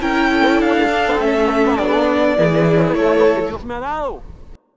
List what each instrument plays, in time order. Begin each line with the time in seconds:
0.00 cello C#4, viola E4, violin A#4 G5
0.30 violin A4
0.60 cello D4, violin F5
0.89 viola D4
1.19 cello A3, viola C#4, violin E5
1.77 cello B3, viola D4, violin D5
2.37 cello E3, viola E4, violin G#4
2.93 cello A3, violin A4 C#5